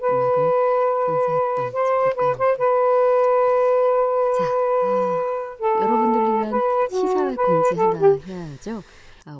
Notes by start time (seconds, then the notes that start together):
0.00 B4
1.72 C5
2.14 B4
2.37 C5
2.57 B4
5.59 A4
6.50 B4
6.88 F#4
7.35 B4
7.74 A4
7.97 G4